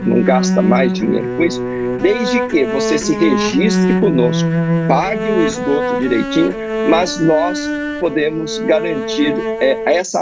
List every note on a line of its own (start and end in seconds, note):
0.00 1.00 F#3
1.02 2.00 B2
2.00 2.50 B3
2.51 3.01 A3
3.03 3.52 G#3
3.52 4.02 F#3
4.02 5.02 E3
5.03 5.53 A3
5.53 6.03 B3
6.03 6.51 C#4
6.51 7.01 A3
7.04 8.04 D4
8.04 10.00 A3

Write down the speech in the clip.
não gasta mais dinheiro com isso, desde que você se registre conosco, pague o esgoto direitinho, mas nós podemos garantir é, essa